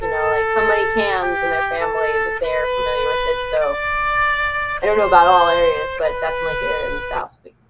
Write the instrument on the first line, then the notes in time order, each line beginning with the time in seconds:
oboe
0.00 A4
1.21 G4
1.79 A4
2.43 B4
3.60 D5
4.81 C5
6.03 B4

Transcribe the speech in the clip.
you know like somebody cans in their family that they're familiar with it. So I don't know about all areas, but definitely here in the south, we,